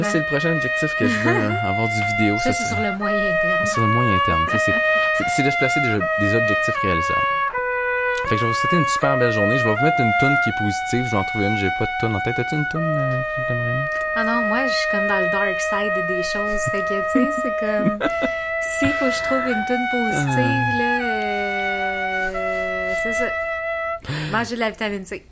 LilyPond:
\new Staff \with { instrumentName = "trumpet" } { \time 4/4 \tempo 4 = 80 dis''2 f''2 | dis''4 cis''4 dis''4 f''4 | dis''4 cis''4 b'4 cis''4 | dis''4 f''4 fis''2~ |
fis''4 dis''2.~ | dis''1 | e''2 fis''4 gis''4 | fis''4.~ fis''16 e''2~ e''16 | }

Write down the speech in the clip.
là, c'est le prochain objectif que je veux, hein, avoir du vidéo. ça, c'est serait- sur le moyen terme. sur le moyen terme. C'est c'est- c'est de se placer des, des objectifs réalisables. Fait que je vais vous souhaiter une super belle journée. Je vais vous mettre une toune qui est positive. Je vais en trouver une. J'ai pas de toune en tête. As-tu une toune euh, que tu aimerais mettre? Ah non, moi, je suis comme dans le dark side des choses. Fait que, tu sais, c'est comme... S'il faut que je trouve une tune positive, là, euh, c'est ça. Manger de la vitamine C.